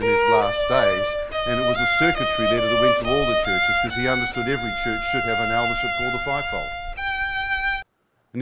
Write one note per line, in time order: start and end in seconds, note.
0.01 0.42 A#4
0.42 1.28 D5
1.31 1.75 D#5
1.75 2.14 F5
2.14 2.57 D#5
2.57 3.01 D5
3.04 3.44 D#5
3.44 3.88 F5
3.90 4.33 F#5
4.33 6.94 F5
6.97 7.82 G5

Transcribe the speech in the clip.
in his last days, and it was a circuitry letter that went to all the churches because he understood every church should have an eldership called the fivefold. And